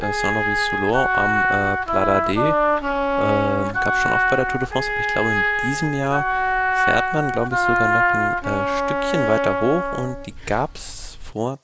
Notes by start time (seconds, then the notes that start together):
0.00 G#4
0.92 F#4
1.85 E4
2.35 D4
2.80 C#4
3.73 F#4
4.70 G#4
6.10 F#4
7.50 F4
8.41 C#4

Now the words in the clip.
äh, Saint-Laury-Soulan am äh, Plat d'Ade. Ähm, gab schon oft bei der Tour de France, aber ich glaube in diesem Jahr fährt man, glaube ich, sogar noch ein äh, Stückchen weiter hoch und die gab's vor